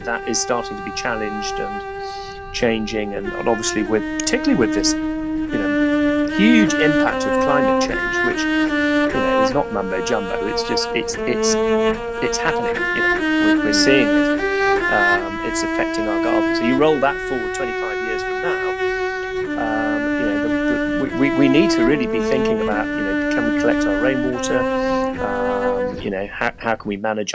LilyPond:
\new Staff \with { instrumentName = "cello" } { \time 4/4 \tempo 4 = 74 g'1 | f'8. dis'2 d'4 dis'16~ | dis'16 d'8 c'4 f'8 dis'8 d'8 c'8 ais16~ | ais4.~ ais16 a4 ais4 f'16~ |
f'16 dis'8 d'4 g'8 f'8 e'4~ e'16~ | e'8. fis'2.~ fis'16 | d'2 e'4 a4 | d'2 c'4 b4 | }